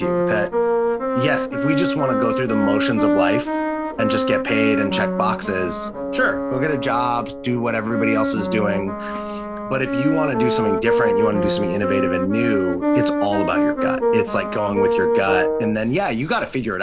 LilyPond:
\new Staff \with { instrumentName = "bassoon" } { \time 4/4 \tempo 4 = 122 f4 ais4 c'4 cis'4 | c'4 cis'4 d'4 dis'4 | c'4 cis'4 fis4 gis4 | cis1 |
cis'4 fis4 gis2 | cis'4 a4 ais4 f4 | c'4 cis'4 d'4 dis'8 d'8 | c'8 ais8 gis4 ais4 dis4 | }